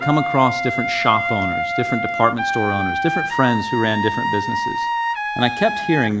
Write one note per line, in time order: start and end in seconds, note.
0.00 2.34 F5
2.37 3.29 G5
3.29 5.15 A#5
5.15 6.09 G#5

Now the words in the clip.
come across different shop owners, different department store owners, different friends who ran different businesses. And I kept hearing